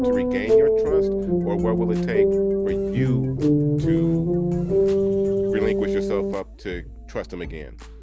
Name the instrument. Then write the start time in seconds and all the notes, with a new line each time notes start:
tuba
0.00 B3
0.46 A3
0.88 G3
1.27 F3
2.13 G3
2.95 C3
3.39 D3
3.83 E3
4.25 F3
4.69 G3